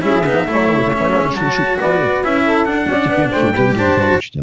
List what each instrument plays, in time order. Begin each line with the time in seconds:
0.00 double bass C#4, cello E4, saxophone G#4, trumpet E5
0.23 double bass B3, cello D#4
0.46 double bass A3, cello E4, saxophone C#5
0.92 cello C#4
1.14 double bass G#3
1.33 double bass F#3, cello F#4, trumpet A5
1.78 double bass B3, saxophone B4, trumpet D5
2.23 double bass C#4, cello E4, trumpet E5
2.43 saxophone A4
2.65 cello D4, double bass D4, trumpet F#5
2.87 double bass C#4, saxophone D5
3.09 double bass B3
3.29 double bass A3, saxophone C5, trumpet G5
3.53 double bass G3, cello G4, saxophone B4
3.77 double bass D4, saxophone C5, trumpet A5
3.99 cello F#4